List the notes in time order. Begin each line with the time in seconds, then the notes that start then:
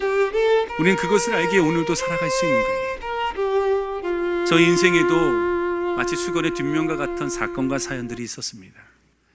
0.00 G4
0.32 A4
0.68 A#4
1.97 C5
3.01 A#4
3.35 G4
4.02 F4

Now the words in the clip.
우리는 그것을 알기에 오늘도 살아갈 수 있는 거예요. 저 인생에도 마치 수건의 뒷면과 같은 사건과 사연들이 있었습니다.